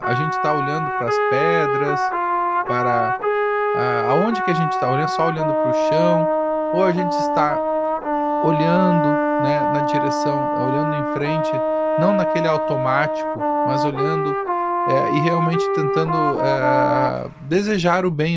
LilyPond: \new Staff \with { instrumentName = "trombone" } { \time 4/4 \tempo 4 = 112 fis'2 gis'4. fis'8 | f'4 fis'4 gis'2 | fis'2 dis'2~ | dis'4 d'4 dis'4 d'4~ |
d'1~ | d'4 dis'2.~ | dis'4 d'4 g'4 f'4~ | f'4 g'4 f'8 dis'8 d'4 | }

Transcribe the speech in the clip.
a gente está olhando para as pedras, para uh, aonde que a gente está olhando? Só olhando para o chão? Ou a gente está olhando né, na direção, olhando em frente, não naquele automático, mas olhando é, e realmente tentando é, desejar o bem